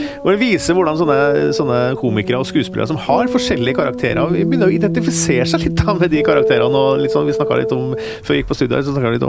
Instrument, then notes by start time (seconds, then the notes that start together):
tuba
0.00 C#4
1.03 A3
2.06 F#3
3.07 B3
4.09 E3
6.13 A3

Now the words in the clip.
hvor han viser hvordan sånne, sånne komikere og skuespillere som har forskjellige karakterer, begynner å identifisere seg litt da med de karakterene. og sånn, Vi snakka litt om før vi gikk på studio, så snakket vi litt